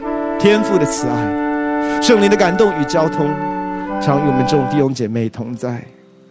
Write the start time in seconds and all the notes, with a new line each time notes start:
0.00 D4 E4 A4 E5
0.47 C#4
0.95 D4 F#5
2.91 F#3 A5
3.84 G3 B4 G5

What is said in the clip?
天父的慈爱、圣灵的感动与交通，常与我们众弟兄姐妹同在。